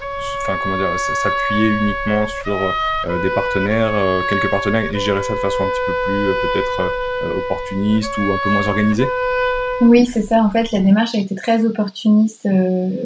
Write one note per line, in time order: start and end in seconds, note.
0.00 2.44 C#5
2.44 3.06 D#5
3.08 3.69 B4
3.69 4.93 C#5
4.93 8.01 B4
8.01 8.94 C#5
8.97 9.90 B4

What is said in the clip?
enfin comment dire, s- s'appuyait uniquement sur euh, des partenaires, euh, quelques partenaires et gérer ça de façon un petit peu plus euh, peut-être opportuniste ou un peu moins organisée? Oui, c'est ça. En fait, la démarche a été très opportuniste euh,